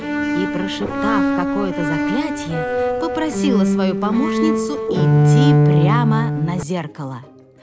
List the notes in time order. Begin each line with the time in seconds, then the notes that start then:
0.00 D4
0.88 C#4
1.70 D4
2.50 B3
3.31 G3
4.14 A3
4.96 D3